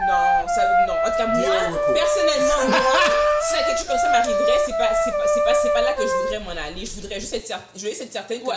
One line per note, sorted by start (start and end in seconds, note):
0.00 0.43 G5
0.46 0.86 F5
0.86 1.71 E5
1.72 2.57 D5
2.57 2.98 C5
2.98 3.40 D5
3.40 3.82 E5
3.87 4.25 F5
4.25 4.68 D5
4.69 5.11 E5
5.11 5.95 D5
5.95 6.38 C5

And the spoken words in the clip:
Non, ça, non. En tout cas, moi, personnellement, moi, si quelque chose comme ça m'arriverait, c'est pas, c'est pas, c'est pas, c'est pas là que je voudrais m'en aller. Je voudrais juste être, cer- je voudrais être certaine que, Ouais.